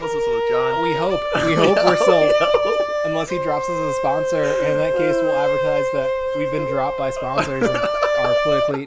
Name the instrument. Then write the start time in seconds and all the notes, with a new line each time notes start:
violin
0.00 A#4
1.09 D5
3.28 C5
7.63 D5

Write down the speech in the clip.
Lessons with John. We hope. We hope we're still. Yo. Unless he drops us as a sponsor, in that case, we'll advertise that we've been dropped by sponsors and are politically